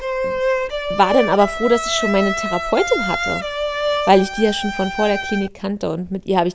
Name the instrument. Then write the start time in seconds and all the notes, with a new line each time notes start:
violin
0.00 C5
0.70 D5
1.38 E5
2.74 F5
3.41 D5
4.12 G5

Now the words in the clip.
war dann aber froh, dass ich schon meine Therapeutin hatte, weil ich die ja schon von vor der Klinik kannte und mit ihr habe ich